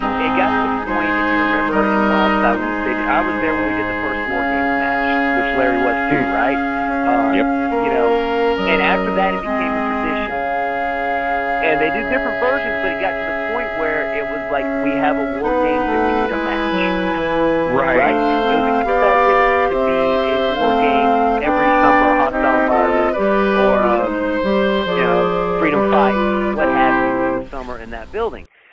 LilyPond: <<
  \new Staff \with { instrumentName = "flute" } { \time 4/4 \tempo 4 = 70 gis'4 c''4 dis''4 c''4~ | c''4 f''2.~ | f''2 dis''2 | f''2 e''2~ |
e''2 fis''4 gis''4~ | gis''4 f''2 e''4 | f''4 g''4 dis''4 d''4 | c''4 d''2 c''4 | }
  \new Staff \with { instrumentName = "oboe" } { \time 4/4 dis'4 gis'4 ais'4 gis'4~ | gis'1~ | gis'4 ais'2 gis'4~ | gis'1~ |
gis'2 b'2~ | b'4 c''4 d''4 c''4~ | c''4 d''4 g'8 a'8 b'4 | c''2 b'4 g'4 | }
  \new Staff \with { instrumentName = "clarinet" } { \time 4/4 c'4 dis'2.~ | dis'4 cis'2.~ | cis'2. c'4 | cis'1~ |
cis'2 dis'4 e'4~ | e'4 d'8 c'8 g'2 | c'4 d'4 dis'8 f'8 g'8. f'16 | dis'8 g'8 gis'4 g'8 f'8 e'4 | }
  \new Staff \with { instrumentName = "bassoon" } { \time 4/4 gis,4 gis4 g4 gis4 | gis,4 cis2. | cis'4 ais4 fis4 gis4 | cis1~ |
cis4 cis'4 b8 a8 gis8 fis8 | e4 a4 b4 c'4 | a4 b4 c'4 g4 | gis8 g8 f4 g4 c4 | }
>>